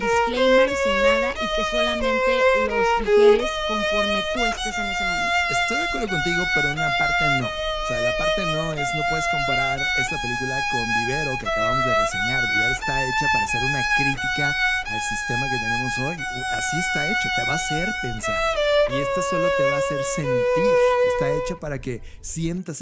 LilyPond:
\new Staff \with { instrumentName = "violin" } { \time 4/4 \tempo 4 = 89 ais'8 c''8 cis''4 dis''4 c''4 | ais'8 gis'8 dis''4. f''16 fis''16 f''4~ | f''4 fis''4 f''4 dis''4~ | dis''4 f''4. fis''8 gis''4~ |
gis''4 e''4 fis''4 a''4 | gis''4 fis''4 gis''2 | fis''2. e''8 d''8 | cis''2 b'2 | }